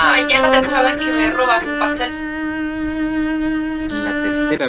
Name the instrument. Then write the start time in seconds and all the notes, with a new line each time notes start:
cello
0.00 D4
0.32 C4
0.66 D4
0.98 D#4
1.30 F4
1.64 D4
1.96 D#4
3.90 D4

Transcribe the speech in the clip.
ya es la tercera vez que me roban un pastel. La tercera